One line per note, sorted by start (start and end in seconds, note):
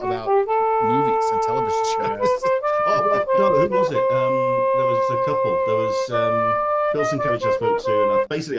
0.00 0.19 F#4
0.24 0.45 G4
0.45 2.17 A4
2.17 2.39 B4
2.41 2.60 C5
2.60 3.25 D5
3.25 3.69 C5
3.69 3.90 B4
3.92 6.10 C5
6.10 6.96 D5
6.96 7.16 D#5
7.16 7.38 D5
7.40 7.59 C5
7.59 7.80 A#4
7.83 8.26 C5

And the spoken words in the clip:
about movies and television shows. Yeah. oh well, no, who was it? Um, there was a couple. There was um, Bill Sienkiewicz I spoke to, and I, basically,